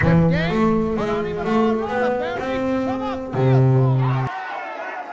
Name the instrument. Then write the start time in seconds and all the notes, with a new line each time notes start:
double bass
0.01 E3
0.49 A3
0.97 G#3
1.44 A3
1.89 B3
2.39 C4
3.34 C3